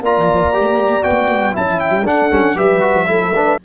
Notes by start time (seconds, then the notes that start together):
0.00 A#3 F4 D5 A#5
0.53 G4
1.02 B3 F#4 G5
1.52 C#4 E4 E5 A5
1.80 G5
2.04 D4 A4 F#5
2.30 C#4
2.55 G3 G4 B4 E5
2.80 F#4
3.06 A3 E4 A4
3.33 D4 B4